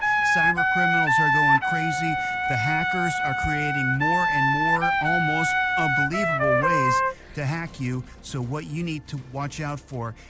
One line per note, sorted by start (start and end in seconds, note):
0.00 0.53 G#5
0.56 1.06 F#5
1.06 1.59 A5
1.61 3.99 F#5
3.99 4.79 A5
4.81 5.04 G5
5.04 6.10 F#5
6.12 6.39 E5
6.39 6.62 D5
6.62 7.15 C5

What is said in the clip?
Cyber criminals are going crazy. The hackers are creating more and more almost unbelievable ways to hack you. So, what you need to watch out for.